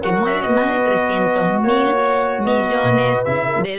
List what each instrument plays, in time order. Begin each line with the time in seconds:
0.00 tuba F#3, trombone F#4, horn A#4, trumpet F#5
0.25 trumpet E5
0.41 tuba B3, horn B4, trumpet D#5
1.62 tuba A#3, trumpet C#5, horn C#5
2.44 tuba B3, horn B4, trumpet D#5
2.83 tuba B2
3.24 tuba C#3, trombone E4, trumpet E5
3.46 horn A#4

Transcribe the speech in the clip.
que mueve más de 300 mil millones de